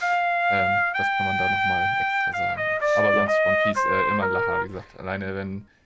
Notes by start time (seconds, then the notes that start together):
0.00 F5
0.94 G5
2.32 F5
2.57 D#5
2.80 D5
3.27 D#5
3.75 C5
4.21 A#4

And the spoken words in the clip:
Ähm, das kann man da nochmal extra sagen. Aber sonst ja. One Piece äh, immer ein Lacher, wie gesagt. Alleine wenn,